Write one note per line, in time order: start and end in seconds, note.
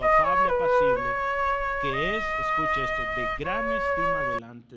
0.01 0.24 D#5
0.24 0.48 C#5
0.48 0.96 B4
0.96 1.92 C#5
1.92 3.39 D#5
3.44 4.39 C#5